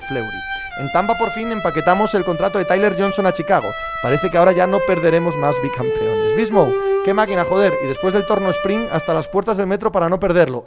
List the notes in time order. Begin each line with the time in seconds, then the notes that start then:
0.00 G5
0.70 F5
1.42 E5
2.17 D5
3.60 E5
4.32 C5
5.07 B4
5.80 A4
6.51 G4
7.26 C5
7.94 D5